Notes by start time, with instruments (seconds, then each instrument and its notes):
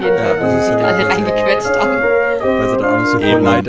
0.00 tuba A#3, trombone A#4, horn C#5, trumpet F#5
0.38 tuba C4, trombone G#4, horn D#5
0.80 tuba C#4, trumpet F5
1.00 horn C#5
1.17 tuba G#3, horn C5
1.25 trumpet D#5
1.62 tuba C#4, horn C#5, trumpet F5
1.81 tuba C4
2.01 tuba A#3, trombone A#4
2.39 tuba C4, trombone G4, horn C5, trumpet D#5
2.81 tuba D4, trombone F4, trumpet F5
3.03 horn A#4
3.21 tuba D#4, trombone D#4, trumpet G5
3.40 tuba D4, trombone F4, trumpet F5